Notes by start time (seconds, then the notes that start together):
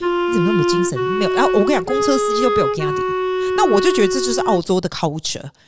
0.00 F4
0.92 F#4
1.85 G#4
2.77 F#4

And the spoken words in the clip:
你怎么那么精神？没有。然后我跟你讲，公车司机都被我惊掉。那我就觉得这就是澳洲的 culture。